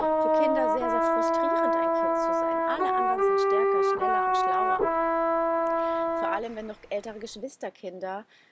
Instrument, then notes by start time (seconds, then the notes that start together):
trombone
0.00 D#4
0.80 E4
2.79 F#4
3.17 G4
4.00 F#4
4.82 E4